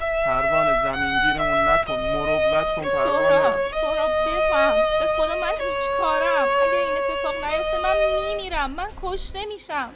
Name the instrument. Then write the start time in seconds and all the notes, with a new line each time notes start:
violin
0.00 E5
0.92 F#5
1.38 E5
1.86 D#5
2.83 C#5
3.72 D#5
5.59 C#5
7.48 D#5